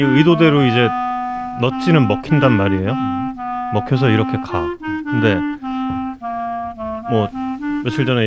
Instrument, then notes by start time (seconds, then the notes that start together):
clarinet
0.00 D4
0.27 A3
0.54 B3
1.67 C4
2.27 D4
2.82 C4
3.34 B3
3.90 C4
4.48 F4
4.79 D#4
5.02 D4
5.59 C4
6.20 A#3
6.75 A3
7.02 A#3
7.30 C4
7.58 D4
7.84 D#4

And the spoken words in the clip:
의도대로 이제 넛지는 먹힌단 말이에요. 음. 먹혀서 이렇게 가. 근데 뭐 며칠 전에